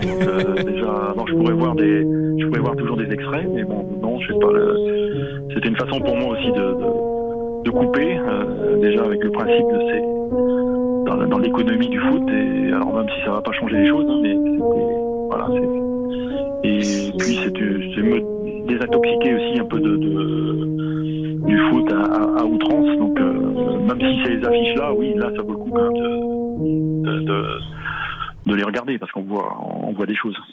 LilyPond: \new Staff \with { instrumentName = "tuba" } { \time 4/4 \tempo 4 = 70 fis4. e8 dis4 cis4 | fis4 gis4 cis4 cis'8 b8 | ais4 b4 gis4 ais4 | b2 c'4 cis'4 |
d'4 ais4 b4 cis'4 | fis4 gis4 ais4 dis4~ | dis4 dis'4. d'8 c'8 b8 | c'8 ais8 gis4 ais4 dis4 | }